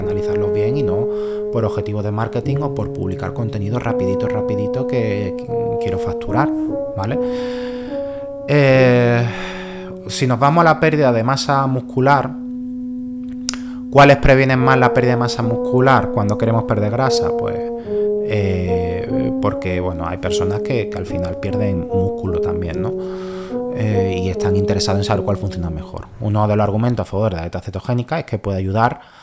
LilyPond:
\new Staff \with { instrumentName = "tuba" } { \time 4/4 \tempo 4 = 74 gis2. cis4~ | cis8. b2 ais4 dis'16~ | dis'16 cis'8 b4 cis'4 fis4~ fis16~ | fis8. b2.~ b16~ |
b2 ais4 b4~ | b4 ais4 gis4 ais8 c'8 | cis'4 gis4 cis'8 b8 ais8 gis8 | fis4 b8 ais8 gis4 fis4 | }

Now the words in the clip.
analizarlos bien y no por objetivos de marketing o por publicar contenido rapidito, rapidito que quiero facturar, ¿vale? Eh, si nos vamos a la pérdida de masa muscular, ¿cuáles previenen más la pérdida de masa muscular cuando queremos perder grasa? Pues eh, porque, bueno, hay personas que, al final pierden músculo también, ¿no? Eh, y están interesados en saber cuál funciona mejor. Uno de los argumentos a favor de la dieta cetogénica es que puede ayudar